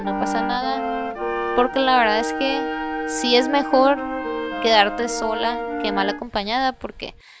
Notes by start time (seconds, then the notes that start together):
0.00 G3 D4 A#4 G5
0.57 A3 C4 C5 F5
1.14 A#3 F4 D5 G5
1.67 D#3 D#4 A#4
3.38 D#4
3.69 D4
3.95 C4 C5
4.22 A#3
4.49 G#3 F5
5.06 A#3 A#4
5.65 D4
5.93 G#4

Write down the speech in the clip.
no pasa nada, porque la verdad es que sí es mejor quedarte sola que mal acompañada, porque